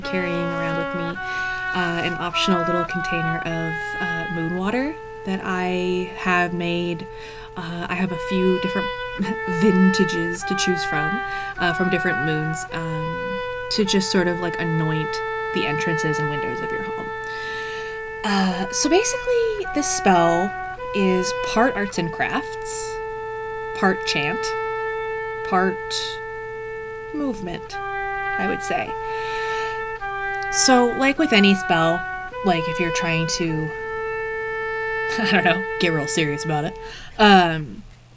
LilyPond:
\new Staff \with { instrumentName = "oboe" } { \time 4/4 \tempo 4 = 52 cis'4 fis'4 e'8 fis'8 gis'4 | a'2. b'4 | a'4 g'4 fis'4 b'4 | a'1 |
b'4 fis'4 b'4 a'4~ | a'1 | g'4 a'4 g'4 fis'4 | b'4 a'2. | }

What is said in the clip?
carrying around with me uh, an optional little container of uh, moon water that I have made. Uh, I have a few different vintages to choose from, uh, from different moons, um, to just sort of like anoint the entrances and windows of your home. Uh, so basically, this spell is part arts and crafts, part chant, part movement, I would say. So, like with any spell, like if you're trying to, I don't know, get real serious about it, um,